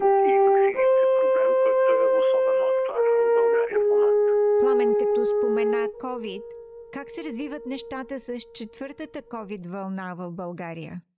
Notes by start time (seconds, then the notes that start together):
0.00 G4
0.74 C5
2.95 A#4
3.71 G#4
5.93 A#4